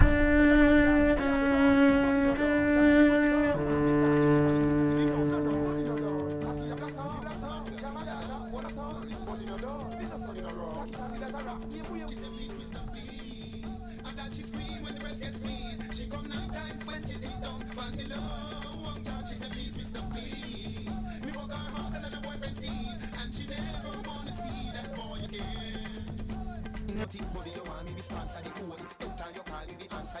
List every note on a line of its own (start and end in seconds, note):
0.00 1.17 D4
1.18 2.36 C#4
2.36 3.53 D4
3.53 7.06 D3
7.06 27.04 A3